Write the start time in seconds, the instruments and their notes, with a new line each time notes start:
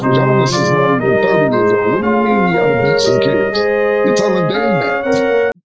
0.00 tuba C3, trombone D#4, horn G4, trumpet C5
0.48 tuba F3, trombone F4, horn G#4, trumpet D5
0.98 tuba G3, trombone D#4, horn A#4, trumpet D#5
1.50 tuba G#3, horn G#4, trumpet C5
2.01 tuba C#4, trombone F4, trumpet F5
2.29 tuba C4
2.51 tuba A#3, trombone A#4, horn C#5
2.76 tuba G#3
3.02 tuba G3, trumpet D#5
3.52 tuba G#3, trombone G#4, horn C5
4.53 tuba C#4, horn C#5, trumpet F5
5.02 tuba C4, trombone A#4, trumpet F#5
5.29 tuba A#3